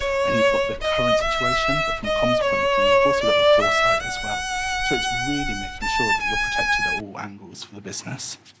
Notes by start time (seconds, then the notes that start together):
0.00 C#5
0.81 D#5
1.21 E5
2.04 D#5
2.41 C#5
3.20 D5
3.60 E5
4.00 F#5
5.81 A5
6.20 G#5